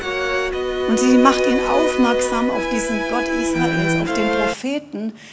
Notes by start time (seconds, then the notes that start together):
0.00 A#3 F#4 C#5 F#5
0.52 B3 B4 D#5
2.52 E4 G#5
3.53 E3 G5
4.05 A3 C5 F5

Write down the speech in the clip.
Und sie macht ihn aufmerksam auf diesen Gott Israels, auf den Propheten,